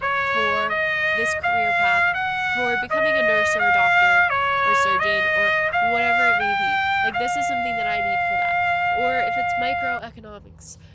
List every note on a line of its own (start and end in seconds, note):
0.01 0.69 C#5
0.69 1.40 D#5
1.42 2.14 F5
2.14 2.85 F#5
2.90 3.59 D#5
3.59 4.29 F5
4.29 4.99 C#5
4.99 5.70 D#5
5.72 6.39 F5
6.39 7.11 G5
7.13 9.99 F5